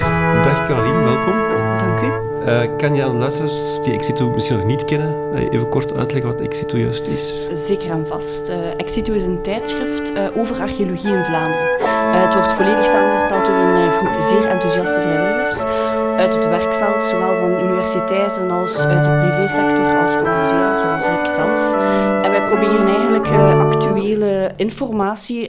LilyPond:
<<
  \new Staff \with { instrumentName = "trumpet" } { \time 4/4 \tempo 4 = 80 b'4 cis''2 fis''4~ | fis''1~ | fis''1~ | fis''2~ fis''8. gis''4 a''16~ |
a''8. gis''4 a''4. gis''8 fis''16~ | fis''8. e''2.~ e''16~ | e''4 fis''2 g''8 fis''8~ | fis''4 e''2 d''4 | }
  \new Staff \with { instrumentName = "horn" } { \time 4/4 gis'4 a'2.~ | a'1~ | a'1~ | a'2~ a'8. b'4 cis''16~ |
cis''8. b'4 a'4 cis''4 d''16~ | d''8. cis''2.~ cis''16~ | cis''4 d''4 a'2 | b'2 a'8 g'8 fis'4 | }
  \new Staff \with { instrumentName = "trombone" } { \time 4/4 e'2. d'4~ | d'1~ | d'1~ | d'2.~ d'8. e'16~ |
e'8. d'4 e'4 a'4~ a'16~ | a'1~ | a'2 d'4 e'4 | d'2 cis'4 a4 | }
  \new Staff \with { instrumentName = "double bass" } { \time 4/4 e4 a4 a,4 d4~ | d1~ | d1~ | d8. d'4 c'4 b4 a16~ |
a8. b4 cis'4 a4 d'16~ | d'8. a2.~ a16~ | a4 d4 d'4 cis'4 | b8 a8 g4 a4 d4 | }
>>